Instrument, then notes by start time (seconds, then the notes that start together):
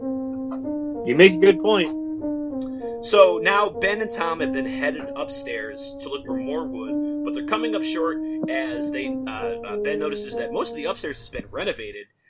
tuba
0.00 C4
0.63 D4
0.94 A#3
1.24 D#4
2.20 D4
2.50 C4
2.80 A#3
3.10 A3
3.74 A#3
4.39 C4
4.98 C#4
6.27 C4
6.86 D4
7.47 D#4
8.72 D4
9.02 C4
9.39 A#3
9.66 G#3
10.31 A#3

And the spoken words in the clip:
You make a good point. So now Ben and Tom have then headed upstairs to look for more wood, but they're coming up short as they uh, uh, Ben notices that most of the upstairs has been renovated,